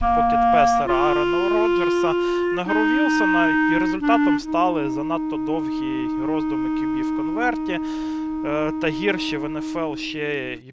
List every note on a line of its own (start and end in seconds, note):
0.01 0.85 A#3
0.85 2.62 F4
2.66 3.98 D#4
3.98 4.39 D4
4.39 10.57 D#4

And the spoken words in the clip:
покет-песера Аарона Роджерса на гру Вілсона. Робертсона, і результатом стали занадто довгі роздуми QB в конверті. Е, та гірші в НФЛ ще і